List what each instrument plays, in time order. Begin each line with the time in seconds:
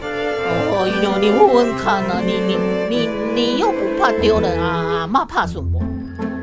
0.00 cello D4, viola A4, violin D5 F5
0.37 cello C4
0.74 cello B3, viola G4, violin G5
1.10 violin F5
1.45 cello C4, violin C5 E5
1.81 cello G3, viola A4
2.02 viola A#4
2.16 cello F#3, viola A4, violin D5
2.90 cello G#3, viola E4, violin B4
3.61 cello A3, violin C5
4.02 violin A4
4.33 cello E3, violin B4
4.72 violin G#4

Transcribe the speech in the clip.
哦哟，你问问看呢、啊？你你你你又不怕丢人啊？阿妈怕什么？